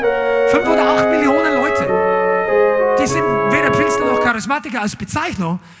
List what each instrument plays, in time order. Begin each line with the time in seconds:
0.00 tuba A#3, trombone A#4, horn C#5, trumpet F#5
0.62 tuba C4, trombone G#4, horn D#5
1.23 tuba C#4, horn C#5, trumpet E5
1.86 tuba F#3, trombone A4, trumpet D#5
2.45 tuba G#3, trombone G#4, horn C5
2.78 trombone F#4
3.06 tuba C#3, trombone E4, horn G#4, trumpet C#5
3.67 tuba C#4
3.99 tuba B3, trombone D#4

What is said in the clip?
Fünf oder acht Millionen Leute. Die sind weder Pfingstler noch Charismatiker als Bezeichnung,